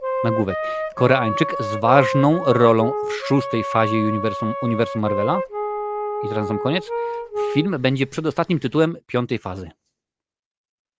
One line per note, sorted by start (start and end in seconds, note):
0.00 0.45 C5
0.47 0.92 D#5
0.94 1.82 C#5
1.82 2.27 C5
2.29 2.74 C#5
2.74 3.19 G#4
3.19 5.01 C#5
5.02 5.48 C5
5.48 6.85 G#4
6.85 7.28 A#4
7.28 7.74 G#4